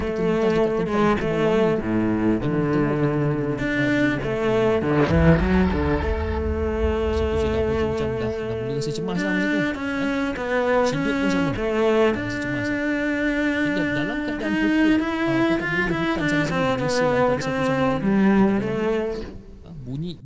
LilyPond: \new Staff \with { instrumentName = "cello" } { \time 4/4 \tempo 4 = 100 a4. gis8 a4 a,4 | d2 d'4 a4 | d8 e8 fis8 d8 a2~ | a2.~ a16 d'8.~ |
d'16 cis'4 b4 cis'4 a8.~ | a16 d'2.~ d'8. | dis'4 e'4 f'8 e'8 d'8 c'8 | b4 c'4 g4 a4 | }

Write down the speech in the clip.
kita lintas dekat tempat yang kita bau wangi tu Memang teruk aku punya bulu uh, bulu roma aku meremang ha, Masa tu saya dah rasa macam dah dah mula rasa cemas lah masa tu kan? Sidut pun sama Dah rasa cemas lah Jadi dalam keadaan pokok uh, Pokok bulu hutan sana sini bergesel antara satu sama lain Dekat dalam tu ha? Bunyi